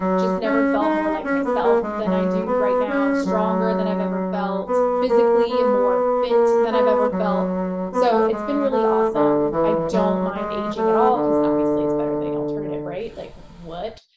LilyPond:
\new Staff \with { instrumentName = "bassoon" } { \time 4/4 \tempo 4 = 148 fis4 cis'4 dis'4 cis'8 b8 | ais8 gis8 fis4 b4 cis'4 | fis2.~ fis8 b8~ | b8 ais4 b2 ais8~ |
ais8 b4 fis2 b8 | a8 gis4 a4 d4 e8~ | e8 fis4 gis4 a4 d8~ | d1 | }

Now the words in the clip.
just never felt more like myself than I do right now, stronger than I've ever felt, physically more fit than I've ever felt. So it's been really awesome. I don't mind aging at all because obviously it's better than the alternative, right? Like what?